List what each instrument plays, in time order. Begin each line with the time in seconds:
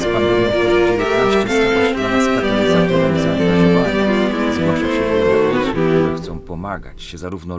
0.00 cello A#2, viola A#3, violin F4 D5
0.50 cello A#3, viola F4, violin A#4
0.98 cello A3, viola G4, violin E5
1.22 cello G3
1.45 cello A3, viola C4, violin A4 F5
1.73 cello B3
1.92 cello C4, violin G4 E5
2.41 cello G3, viola B3, violin D5
2.66 cello F3
2.88 cello E3, viola C4, violin C5
3.14 violin D5
3.37 cello F3, violin A4
3.84 cello G3, viola B3, violin G4
4.07 violin F4
4.30 cello G#3, violin E4
4.58 cello E3
4.79 cello A3, violin C5
5.06 viola A3
5.26 cello D#3, violin F#4
5.51 viola B3, violin B4
5.61 viola C4, violin A4
5.74 cello E3, viola B3, violin E4 G4